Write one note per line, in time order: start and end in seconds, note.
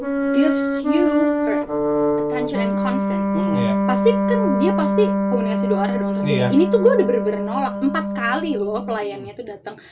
0.00 0.83 C#4
0.83 1.66 D4
1.67 2.50 D3
2.52 8.98 G3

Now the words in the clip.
gives you her attention and consent mm. Iya. pasti kan dia pasti komunikasi dua arah dong terjadi. Iya. Ini tuh gue udah bener-bener nolak empat kali loh pelayannya tuh datang.